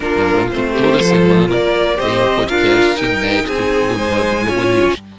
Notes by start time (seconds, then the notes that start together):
0.00 A#3 D4 F4 A#4
0.50 A3 C4 C5
0.72 G4
0.97 F3 F4 A4
1.47 A#3 A#4 D5
1.96 C4 G4 C5 D#5
2.48 D4 F4 A#4 F5
2.94 D#4 G5
3.46 C4 G#4 G#5
3.96 G#3 C5
4.47 C#4 F4 C#5